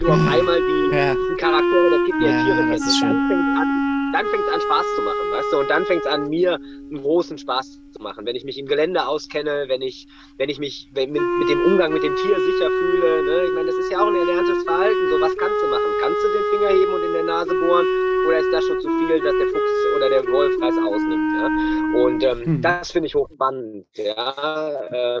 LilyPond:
\new Staff \with { instrumentName = "clarinet" } { \time 4/4 \tempo 4 = 86 fis'2 f'4 dis'4 | cis'2 gis'2~ | gis'4 cis'2.~ | cis'1 |
f'4 fis'2. | f'4 fis'4 gis'2~ | gis'4 fis'2 e'8 fis'8 | gis'4 fis'8 e'8 dis'2 | }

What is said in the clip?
du auf einmal die, ja. die Charaktere der, der ja, Tiere kennst. Und dann fängt an, dann fängt es an, Spaß zu machen, weißt du? Und dann fängt es an, mir einen großen Spaß zu machen. Wenn ich mich im Gelände auskenne, wenn ich, wenn ich mich wenn, mit, mit, dem Umgang mit dem Tier sicher fühle, ne? Ich meine, das ist ja auch ein erlerntes Verhalten. So, was kannst du machen? Kannst du den Finger heben und in der Nase bohren? Oder ist das schon zu viel, dass der Fuchs oder der Wolf Reiß ausnimmt, ja? Und ähm, mhm. das finde ich hochspannend, ja?